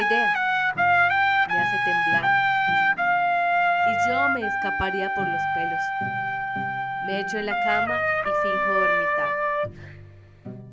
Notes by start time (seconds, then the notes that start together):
0.00 G#5
0.35 F#5
0.77 F5
1.10 G5
1.48 G#5
2.22 G5
2.97 F5
4.40 G5
7.50 F5
7.86 D#5
8.24 D5